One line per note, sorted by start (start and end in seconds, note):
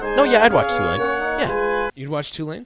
0.00 0.48 G#3
0.00 0.49 D#4
0.00 0.48 C5
0.00 0.25 G#5
0.25 0.48 F#5
0.48 0.69 C#4
0.48 0.97 G#4
0.48 1.46 C#5
0.48 0.97 F5
0.69 0.93 B3
0.96 1.45 A#3
0.96 1.19 C#4
0.96 1.46 F#5
1.19 1.43 D#4
1.43 1.90 G#3
1.43 1.90 F4
1.43 1.90 B4
1.43 1.90 G#5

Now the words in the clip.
no, yeah, I'd watch Tulane. Yeah, you'd watch Tulane?